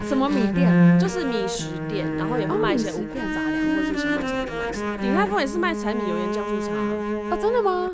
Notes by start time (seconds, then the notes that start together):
0.00 G#3
0.29 G3
0.53 F3
1.07 A#3
1.58 D#3
3.16 D#4
3.94 D4
4.21 C4
4.47 A#3
4.74 G#3
4.99 G3
5.28 G#3